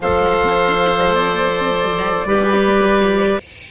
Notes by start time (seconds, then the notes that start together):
0.00 F3 A4 C5 F5
1.14 D5
2.25 G3 G4 B4